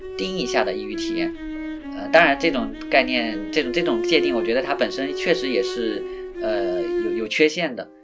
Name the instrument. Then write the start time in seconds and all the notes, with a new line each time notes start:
viola
0.00 F#4
0.90 E4
1.35 D#4
1.82 C#4
2.72 D#4
3.62 F4
4.52 F#4
6.34 F4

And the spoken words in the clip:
定义下的抑郁体验。呃，当然这种概念，这种这种界定，我觉得它本身确实也是呃有有缺陷的。